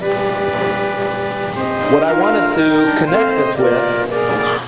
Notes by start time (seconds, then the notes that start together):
0.00 G3 G4 B4 D5
1.55 C4 C5 D#5
1.83 D4
2.06 D#4 F4 A#4 F5
2.29 D4
2.55 D#4 G5
2.82 D4
3.06 A3 C4 C5 F5
3.35 D#5
3.55 A#3 F4 A#4 D5
4.09 G#4 A#4 D5